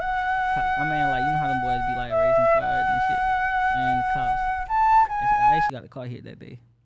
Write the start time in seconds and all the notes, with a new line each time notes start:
0.00 F#5
2.09 E5
2.60 F#5
4.68 A5
5.08 G#5